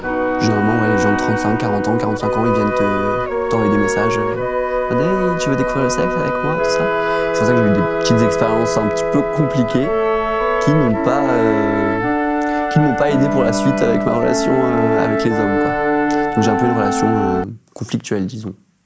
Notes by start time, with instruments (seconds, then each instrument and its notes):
0.00 bassoon B2, clarinet D#4, oboe F#4, flute B4
2.17 bassoon B3, clarinet F#4, oboe B4, flute D#5
3.26 bassoon A#3, flute C#5, oboe C#5
4.35 bassoon B3, oboe B4, flute D#5
5.45 bassoon B2
6.53 bassoon E3, clarinet G#4, flute E5
9.81 bassoon A3, clarinet A4, oboe C#5
10.37 bassoon B3
10.91 bassoon C#4, clarinet E4, oboe A4
12.00 clarinet D4, bassoon D4, flute F#5
13.08 bassoon G3, oboe B4, flute E5
14.18 bassoon A3, clarinet C#4, oboe A4
15.27 bassoon D3, clarinet D4, flute F#5
16.35 bassoon A3, clarinet C4